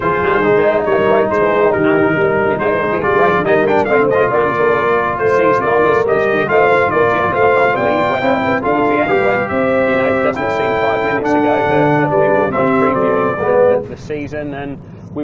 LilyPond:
<<
  \new Staff \with { instrumentName = "trumpet" } { \time 4/4 \tempo 4 = 139 c''2 cis''4 c''4 | ais'2 c''4 d''4 | dis''8 g''8 f''8 dis''8 d''2 | c''4 d''4 dis''4 f''4 |
d''4 f''4 g''2 | f''2 e''2 | g''2 fis''2 | d''4 e''4 d''2 | }
  \new Staff \with { instrumentName = "horn" } { \time 4/4 gis'2 ais'4 gis'4 | g'4 ais'4 gis'2 | ais'4 c''4 ais'2 | c''4 ais'2 c''4 |
ais'4 c''4 d''4 c''8 b'8 | a'4 b'4 c''2 | a'1 | b'4 g'4 a'4 b'4 | }
  \new Staff \with { instrumentName = "trombone" } { \time 4/4 f'4 dis'2.~ | dis'2. f'4 | dis'8 d'8 c'8 f'2~ f'8~ | f'2 g'4 f'4~ |
f'2. e'4 | f'4 g'2. | e'2 d'2~ | d'4 c'2 b4 | }
  \new Staff \with { instrumentName = "tuba" } { \time 4/4 f8 g8 gis4 g4 gis4 | dis4 g4 gis4 g8 f8 | g4 a4 ais2 | a4 ais8 a8 g4 a4 |
ais4 a4 b4 c'4 | d'4 g4 c'2 | cis'2 d'4 d4 | g4 c'4 fis4 gis4 | }
>>